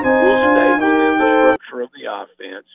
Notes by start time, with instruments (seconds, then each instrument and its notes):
0.00 tuba C4, trombone D#4, horn C5, trumpet G#5
0.41 tuba D4, trombone F4
0.76 tuba D#4, trombone G4, horn A#4, trumpet G5
1.19 trombone A4, horn C5